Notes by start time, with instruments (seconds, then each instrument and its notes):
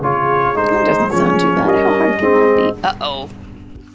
0.00 tuba C#3, trombone F4, horn G#4, trumpet C#5
0.54 tuba G#3, trombone D#4, trumpet C5
1.10 tuba F3, trombone C#4, trumpet C#5
1.62 tuba G3, horn A#4, trumpet D#5
2.17 tuba G#3, trombone C4, horn G#4